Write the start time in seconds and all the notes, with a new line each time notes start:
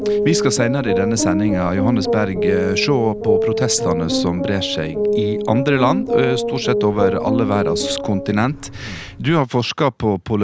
0.00 G#3
0.56 C#4
0.86 A#3
1.18 D#4
1.48 C#4
1.75 C4
2.04 A#3
2.34 G#3
3.20 A3
3.78 A#3
4.09 C4
4.37 C#4
4.93 G#3
5.50 C#4
5.76 C4
6.08 A#3
6.63 G#3
6.97 A#3
7.25 C4
7.53 G#3
7.79 C#4